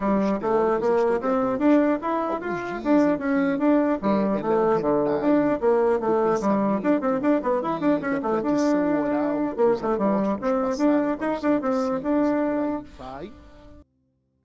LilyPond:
\new Staff \with { instrumentName = "bassoon" } { \time 4/4 \tempo 4 = 150 g4 a4 ais4 c'4 | d'4 e'4 f'4 d'4 | cis'4 d'4 g4 a4 | d4 d'4 ais4 a4 |
g4 d'8 c'8 d'8 b8 e'8 d'8 | cis'8 a8 d'2. | ais8 a8 g4 c'4 d'4 | dis'8 d'8 c'4 d'2 | }